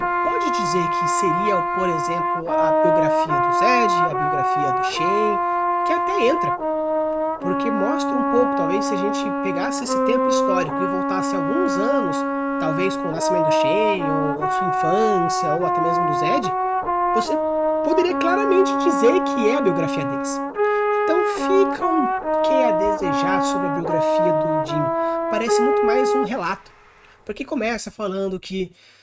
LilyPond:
\new Staff \with { instrumentName = "trombone" } { \time 4/4 \tempo 4 = 73 f'2. dis'4 | f'4 fis'4 f'2 | dis'4 cis'2. | c'4 cis'2. |
dis'4 cis'8 fis'4. f'4 | fis'8 f'8 dis'4 cis'2~ | cis'4 gis'4 cis'8 fis'8 dis'4 | cis'4 dis'4 e'4 gis'4 | }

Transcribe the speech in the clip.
pode dizer que seria, por exemplo, a biografia do Zed, a biografia do Shen, que até entra. Porque mostra um pouco, talvez se a gente pegasse esse tempo histórico e voltasse alguns anos, talvez com o nascimento do Shen, ou sua infância, ou até mesmo do Zed, você poderia claramente dizer que é a biografia deles. Então fica um que a desejar sobre a biografia do Jim. Parece muito mais um relato. Porque começa falando que